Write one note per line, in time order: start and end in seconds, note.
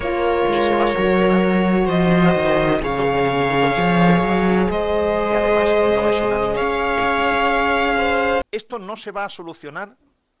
0.00 0.44 A#3
0.00 0.95 F4
0.00 1.85 A#4
0.00 1.88 C#5
0.47 0.94 G#3
0.95 1.87 F#3
0.95 2.80 F#4
1.85 2.34 F3
1.85 2.79 C5
1.85 2.82 D#5
2.34 2.81 D#3
2.80 3.76 C#3
2.80 8.42 G#4
2.80 4.70 C#5
2.80 4.70 F5
3.76 4.21 F3
4.21 4.67 F#3
4.70 6.55 G#3
4.70 6.55 C5
4.70 6.56 D#5
6.55 8.42 C#4
6.55 7.96 C#5
6.55 8.42 F5
7.97 8.42 C5